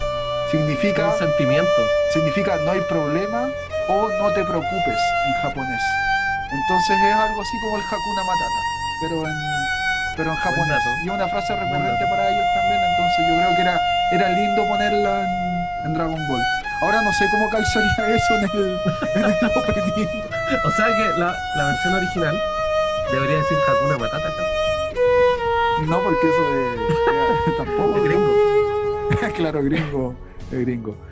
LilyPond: \new Staff \with { instrumentName = "violin" } { \time 4/4 \tempo 4 = 65 d''1 | dis''4 f''4 g''4 a''4 | ais''2 fis''4 gis''4 | f''1~ |
f''4. fis''8 gis''4 fis''8 f''8 | dis''2 e''4 fis''4 | dis''4 cis''4 dis''4 b'8 ais'8 | b'4 ais'4 gis'2 | }